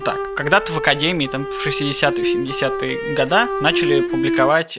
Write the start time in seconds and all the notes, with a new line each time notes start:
0.00 G4
0.40 A4
1.24 G4
2.04 F4
2.48 G4
2.88 A#4
3.29 G4
3.69 F4
4.09 E4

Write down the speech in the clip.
так, когда-то в академии, там в 60-е, 70-е года начали публиковать